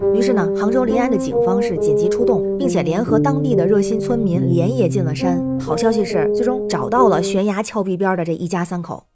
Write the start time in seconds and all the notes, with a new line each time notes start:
0.00 G3
0.88 C4
1.31 A#3
1.75 G#3
2.19 G3
2.60 F3
3.07 D3
3.50 G3
4.33 C3
5.19 C4
5.68 A#3
6.07 G#3
6.96 G3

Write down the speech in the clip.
于是呢，杭州临安的警方是紧急出动，并且联合当地的热心村民连夜进了山。好消息是，最终找到了悬崖峭壁边的这一家三口。